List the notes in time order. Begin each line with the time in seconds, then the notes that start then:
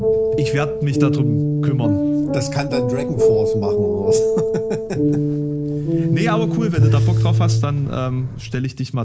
0.00 A3
0.92 D3
1.81 D4
2.27 C#4
2.71 B3
3.18 A3
3.60 G#3
4.02 A3
4.95 D3
5.85 E3
6.76 A2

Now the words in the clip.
Ich werde mich darum kümmern. Das kann dann Dragon Force machen oder so. Nee, aber cool, wenn du da Bock drauf hast, dann ähm, stelle ich dich mal